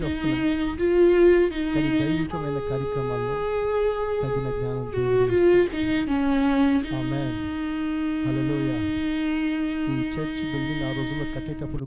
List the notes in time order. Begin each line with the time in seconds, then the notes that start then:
0.01 D#4
0.78 F4
1.51 D#4
2.30 G#4
4.93 F#4
5.29 F4
5.72 D#4
6.07 C#4
6.83 D#4